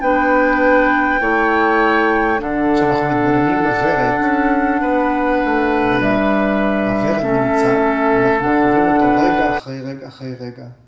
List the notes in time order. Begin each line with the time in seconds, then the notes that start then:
0.00 B3 D4 B4 G5
1.19 A3 E4 C#5
2.37 D3 D4 A4 F#5
3.62 D4
4.20 C#4
4.81 B3 B4
5.45 A3
6.00 G3 E5
7.22 A3 C#4 A4
8.39 D3 D4 F#5
9.00 B4